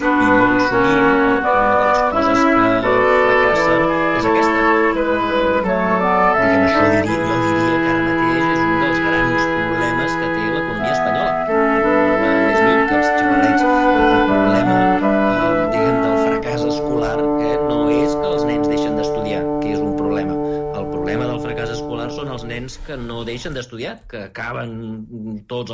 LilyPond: <<
  \new Staff \with { instrumentName = "flute" } { \time 4/4 \tempo 4 = 85 b'4 cis''4 d''4 e''4 | d''2 cis''4 b'4 | cis''8 d''8 e''4 b'2~ | b'2.~ b'16 e''8.~ |
e''2~ e''16 fis''4.~ fis''16~ | fis''16 e''8 fis''8 e''2 fis''8.~ | fis''1~ | fis''1 | }
  \new Staff \with { instrumentName = "oboe" } { \time 4/4 fis'2. e'4 | a'4. gis'8 a'4 b'4 | a'2 gis'2~ | gis'1~ |
gis'16 a'2. b'8.~ | b'8. a'8 b'4 a'4.~ a'16~ | a'1~ | a'1 | }
  \new Staff \with { instrumentName = "clarinet" } { \time 4/4 d'4 cis'4 b4 e'4 | fis'4 e'2. | a8 b8 cis'8 dis'8 e'2~ | e'2.~ e'16 b8.~ |
b16 cis'8 d'8 e'8 cis'8 d'4.~ d'16~ | d'2~ d'16 cis'4 d'8.~ | d'1~ | d'1 | }
  \new Staff \with { instrumentName = "bassoon" } { \time 4/4 b4 ais4 b4 cis'4 | b4 e4 a4 gis4 | fis4 cis8 d8 e2~ | e1~ |
e16 a8 b8 cis'8 a8 d'8 cis'8 b8 a16~ | a16 g8 fis8 g8 e8 a4 d8.~ | d1~ | d1 | }
>>